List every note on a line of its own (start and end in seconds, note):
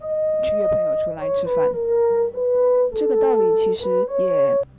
0.00 1.17 D#5
1.18 1.45 C#5
1.45 1.73 B4
1.73 2.31 A#4
2.33 2.91 B4
2.91 3.78 A4
3.80 4.07 B4
4.07 4.63 C#5